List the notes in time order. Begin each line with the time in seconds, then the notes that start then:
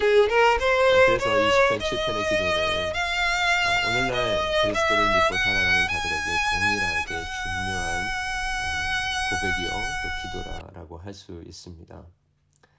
0.00 G#4
0.29 A#4
0.59 C5
1.18 C#5
1.79 D#5
2.93 F5
4.13 D#5
4.74 E5
5.32 F#5
5.88 G#5
7.06 F#5